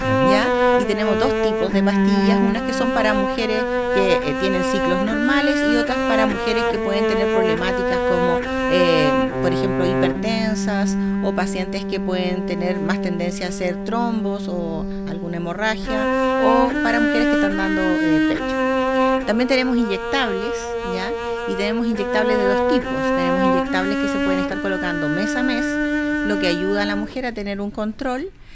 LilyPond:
\new Staff \with { instrumentName = "cello" } { \time 4/4 \tempo 4 = 71 c'8 b8 a4 g4 c'4 | b4 c'4 d'4 c'8 ais8 | a4 b4 c'4 c4 | g1~ |
g2~ g8. c'4 d'16~ | d'8. dis'4 c'4 ais4~ ais16~ | ais2 b4 c'4 | cis'4 d'2. | }